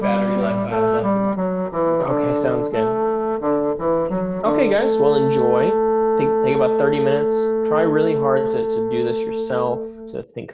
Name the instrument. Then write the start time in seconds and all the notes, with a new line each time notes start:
bassoon
0.00 G3
0.69 A3
1.02 G3
1.36 F#3
1.71 E3
2.06 D3
2.71 A3
3.40 D3
3.78 E3
4.09 F#3
4.43 D3
4.75 A3